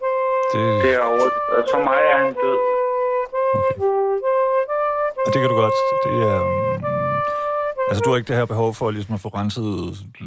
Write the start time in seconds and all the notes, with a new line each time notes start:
0.00 C5
0.98 D5
1.66 C5
1.73 B4
1.87 C5
2.34 B4
3.31 C5
3.75 G4
4.20 C5
4.66 D5
5.16 C5
6.81 D5
7.75 C5
7.96 A#4